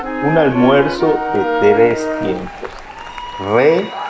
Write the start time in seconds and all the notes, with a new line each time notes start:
0.00 C4 D#4 G#4 G#5
0.47 C#4 F4 C#5 A5
0.72 B4 G#5
0.96 D#4 A#4 F#5
1.19 D#4
1.42 A#3 F5
1.69 D4
1.88 D#3 D#4 D#5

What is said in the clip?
un almuerzo de tres tiempos. Re